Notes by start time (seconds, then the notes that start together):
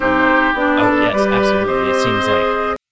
0.00 C4 D#4 G4 C5
0.53 B3 D4 D5
0.81 A4
1.11 G3 G4 B4
1.65 C4 C5 D#5
2.22 G#4